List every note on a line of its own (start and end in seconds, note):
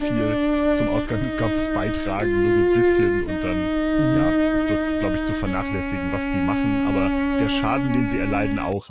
0.00 1.08 D4
1.08 2.17 D#4
2.21 3.27 F4
3.27 5.44 D#4
5.44 8.71 C#4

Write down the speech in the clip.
viel zum Ausgang des Kampfes beitragen, nur so ein bisschen und dann, mhm. ja, ist das, glaube ich, zu vernachlässigen, was die machen. Aber der Schaden, den sie erleiden, auch.